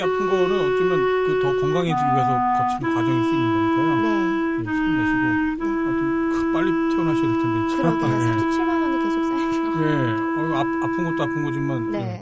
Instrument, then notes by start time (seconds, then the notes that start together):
clarinet
0.00 F#4
1.87 B3
2.81 E4
4.64 D#4
5.57 E4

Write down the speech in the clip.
아픈 거는 어쩌면 그더 건강해지기 위해서 거치는 과정일 수 있는 거니까요. 네, 예, 힘내시고 네. 아무튼 그 빨리 태어나셔야 될 텐데 진짜. 그러게요. 예. 37만 원이 계속 쌓이면 예, 어, 아, 아픈 것도 아픈 거지만 네.